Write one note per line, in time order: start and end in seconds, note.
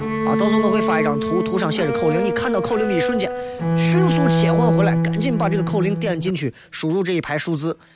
0.00 1.79 A3
1.80 2.70 A#3
2.70 3.59 B3
3.59 6.28 E3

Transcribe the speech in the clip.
啊，到时候我会发一张图，图上写着口令，你看到口令的一瞬间，迅速切换回来，赶紧把这个口令点进去，输入这一排数字，